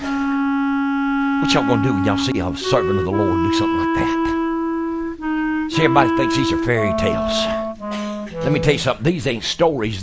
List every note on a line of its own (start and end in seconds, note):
0.00 2.59 C#4
2.61 3.08 F#4
3.08 5.15 E4
5.18 5.70 D#4
5.70 6.71 E4
6.71 7.75 A3
7.76 8.28 G#3
8.29 8.81 E3